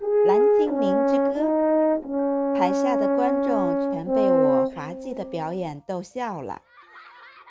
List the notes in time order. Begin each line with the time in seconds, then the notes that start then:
0.00 G#4
0.67 C#4
1.34 D#4
2.02 C#4
4.04 C4